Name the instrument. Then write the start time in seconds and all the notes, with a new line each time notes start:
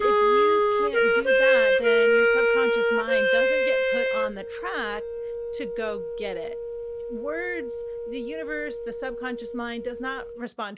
clarinet
0.00 G#4
0.92 A#4
1.24 C5
1.82 A#4
3.08 C5
4.29 A#4